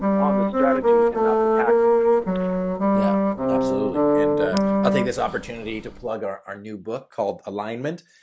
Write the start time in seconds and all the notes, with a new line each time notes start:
0.00 G3
0.51 C4
0.82 A#3
1.13 A3
1.64 A#3
2.25 F#3
2.79 G3
3.36 C3
3.92 D3
4.51 G3